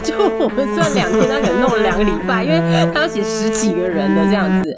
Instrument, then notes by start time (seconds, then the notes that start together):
cello
0.00 A3
0.49 G#3
0.99 A3
1.46 B3
1.70 A3
1.93 G#3
2.22 F#3
2.45 E3
2.94 A3
3.92 G3
4.40 F#3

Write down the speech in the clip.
就我们算两天，他可能弄了两个礼拜，因为他要写十几个人的这样子。